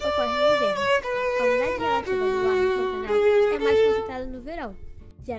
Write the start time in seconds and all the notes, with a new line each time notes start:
0.00 D5
0.76 C#5
1.03 B4
1.77 A#4
2.06 F#4
3.06 G#4
3.60 A4